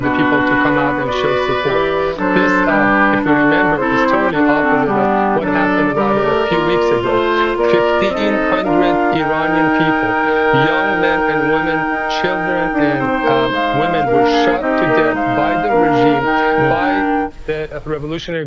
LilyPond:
<<
  \new Staff \with { instrumentName = "flute" } { \time 4/4 \tempo 4 = 111 b'2 d''2 | c''4 b'4 a'4 c''4 | a'4 g'4 d''2~ | d''4 c''4 d''4 dis''4 |
f''4 g''2.~ | g''1~ | g''4 f''2 dis''4 | f''2 g''2 | }
  \new Staff \with { instrumentName = "oboe" } { \time 4/4 fis'2 b'2 | a'4 g'4 fis'4 a'8 g'8 | fis'4 d'4 a'4 ais'4~ | ais'4 c''4 ais'4 a'4 |
ais'1~ | ais'1 | c''2 ais'8 gis'8 g'4 | c''4 ais'2. | }
  \new Staff \with { instrumentName = "clarinet" } { \time 4/4 d'2 fis'4 g'4 | d'2. e'4 | d'8 c'8 b4 d'4 g'4 | f'2. dis'4 |
f'4 dis'2.~ | dis'1~ | dis'2 d'4 dis'4~ | dis'4 d'4 dis'4 d'4 | }
  \new Staff \with { instrumentName = "bassoon" } { \time 4/4 b,4 b2 e4 | fis4 g4 d'4 c'4 | d'4 g4 fis4 g8 a8 | ais4 a4 ais4 c'4 |
d'4 dis'2 dis4~ | dis2 dis'4. d'8 | c'8 ais8 gis4 ais4 c'8 ais8 | gis4 ais4 dis2 | }
>>